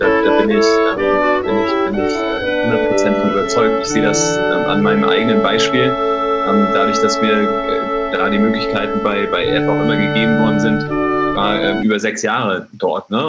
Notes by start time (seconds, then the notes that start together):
0.00 A3 C#4 E4 A4
0.22 D4 B4
0.49 E4 A4 C#5
0.95 B3 D4 G4 D5
1.20 F#4
1.42 C#4 E4 A4 E5
1.67 G4
1.92 D4 F#4 A4 F#5
2.14 C#4 E4
2.41 B3 D4 B4
2.68 A3
2.90 G3 E5
3.39 A3 C#4 A4
3.87 D3 D4 F#5
4.10 E3
4.36 F#3
4.59 D3
4.82 A3 C#4 E5
9.43 D3 D4 F#5
10.87 D4 F#4 D5
11.36 C#4 E4 E5
11.61 F#5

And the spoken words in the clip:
Da, da bin ich, ähm, bin ich, bin ich äh, 100 von überzeugt. Ich sehe das ähm, an meinem eigenen Beispiel. Ähm, dadurch, dass mir äh, da die Möglichkeiten bei, bei F auch immer gegeben worden sind. Ich war äh, über sechs Jahre dort ne?